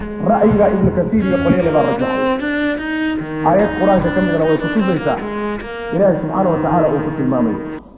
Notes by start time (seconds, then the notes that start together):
0.00 G#3
1.21 C#4
1.60 A#3
2.00 C4
2.40 D4
2.78 D#4
3.19 D#3
3.61 D#4
4.02 D4
4.42 D#4
4.60 D4
4.79 C4
4.97 A#3
5.19 G#3
5.61 A#3
6.02 D#3